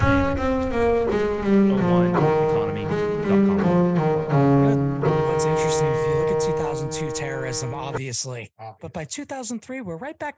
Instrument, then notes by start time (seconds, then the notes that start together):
double bass
0.00 C#4
0.36 C4
0.71 A#3
1.10 G#3
1.43 G3
1.79 F3
2.19 D#3
2.89 G#3
3.23 G3
3.62 F3
3.97 D#3
4.31 C#3
5.06 D#3